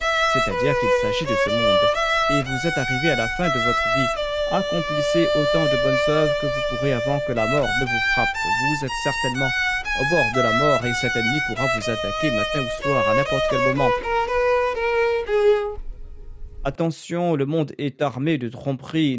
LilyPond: \new Staff \with { instrumentName = "violin" } { \time 4/4 \tempo 4 = 122 e''4 b'4. cis''8 d''4 | e''4 fis''2 e''4~ | e''8 d''2.~ d''8~ | d''2. e''8 fis''8 |
g''4 a''4 ais''4 fis''4 | gis''4 e''4 fis''4. e''8 | dis''2 cis''4 dis''8 cis''8 | b'8 ais'8 b'4 ais'4 gis'4 | }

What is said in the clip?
C'est-à-dire qu'il s'agit de ce monde, et vous êtes arrivé à la fin de votre vie. Accomplissez autant de bonnes œuvres que vous pourrez avant que la mort ne vous frappe. Vous êtes certainement au bord de la mort et cet ennemi pourra vous attaquer matin ou soir à n'importe quel moment. Attention, le monde est armé de tromperies.